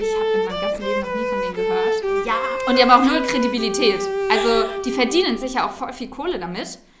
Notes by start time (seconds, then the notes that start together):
0.00 A4
0.50 D5
0.80 C5
1.03 B4
1.55 A4
2.02 G4
2.29 C5
3.07 B4
3.56 G4